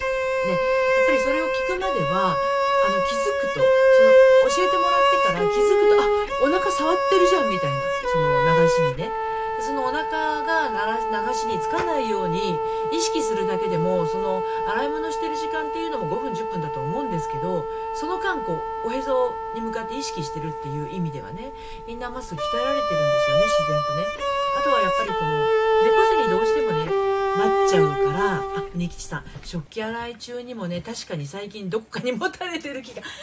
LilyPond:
\new Staff \with { instrumentName = "violin" } { \time 4/4 \tempo 4 = 67 c''2 cis''2 | c''4 cis''4 gis'4 cis''4~ | cis''4 b'4 a'2~ | a'1~ |
a'1~ | a'1~ | a'4 d''2 cis''4 | a'2 g'2 | }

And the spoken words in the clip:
でやっぱりそれを聞くまではあの気づくとその教えてもらってから気づくとあお腹触ってるじゃんみたいなその流しにね。でそのお腹が流しにつかないように意識するだけでもその洗い物してる時間っていうのも5分10分だと思うんですけどその間こうおへそに向かって意識してるっていう意味ではね インナーマッスル鍛えられてるんですよね自然とね。あとはやっぱりその猫背にどうしてもねなっちゃうからあ国吉さん食器洗い中にもね確かに最近どこかに持たれてる気が